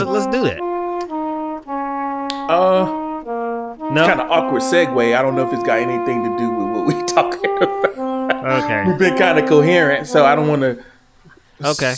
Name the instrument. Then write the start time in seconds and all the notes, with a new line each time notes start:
saxophone
0.00 C4
0.54 F4
1.06 D#4
1.63 C#4
2.72 D#4
3.22 A#3
3.76 D#4
4.30 C4
5.26 F4
7.37 G4
7.93 C4
8.45 D4
9.00 C4
10.05 B3